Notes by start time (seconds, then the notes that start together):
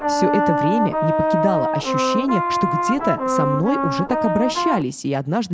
0.00 D4
0.91 D#4
1.83 C4
2.28 F4
3.00 E4
3.18 C4
3.63 C#4
4.11 D#4
4.55 F4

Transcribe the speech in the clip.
Все это время не покидало ощущение, что где-то со мной уже так обращались, и однажды